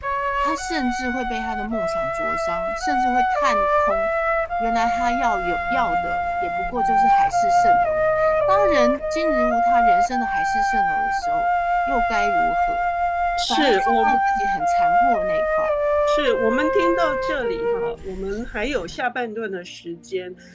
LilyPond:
\new Staff \with { instrumentName = "flute" } { \time 4/4 \tempo 4 = 107 cis''4 fis''2 e''4~ | e''4 fis''4 d''4 e''4 | f''1 | g''4 f''4 dis''4 d''4 |
dis''4 f''4 g''2 | f''1 | g''2 f''4 dis''4 | d''4 c''2 ais'4 | }